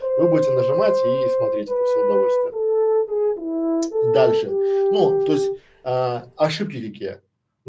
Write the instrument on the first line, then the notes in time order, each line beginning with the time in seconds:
horn
0.00 C5
1.67 B4
2.52 A4
3.08 G#4
3.36 E4
3.91 A4
4.47 G4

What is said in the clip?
вы будете нажимать и смотреть это все удовольствие. Дальше. Ну, то есть а, ошибки какие?